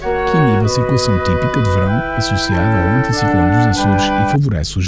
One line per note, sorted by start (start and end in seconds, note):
0.00 0.65 A#3
0.00 1.88 F#4
0.00 0.62 C#5
0.00 0.62 F#5
0.62 1.87 B3
0.62 2.50 B4
0.62 1.86 D#5
1.86 2.49 E4
1.86 3.13 E4
1.86 3.11 G5
2.50 3.10 C#4
2.50 3.75 A4
3.10 3.73 D4
3.10 4.36 D4
3.10 3.76 F#5
3.75 4.36 G3
3.75 4.36 B4
3.75 4.36 G5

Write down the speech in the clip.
que inibe a circulação típica de verão associada ao anticiclone dos Açores e favorece os